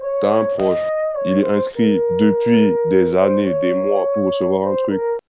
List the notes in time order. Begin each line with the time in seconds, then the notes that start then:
0.00 C#5
0.57 D#5
1.15 C#5
1.42 C5
1.75 A#4
3.18 C5
3.44 C#5
4.62 C5
4.90 A#4